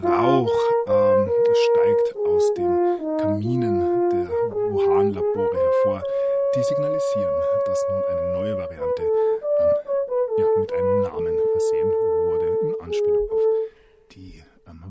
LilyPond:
\new Staff \with { instrumentName = "horn" } { \time 4/4 \tempo 4 = 140 f'4 ais'4 c''4 ais'4~ | ais'4 gis'4 f'4 dis'4 | f'2 ais'8 gis'8 g'4 | gis'8 ais'8 c''4 cis''2~ |
cis''1~ | cis''8 b'8 a'4 d''4 cis''8 b'8 | a'4 b'4 a'2~ | a'2 gis'4 a'4 | }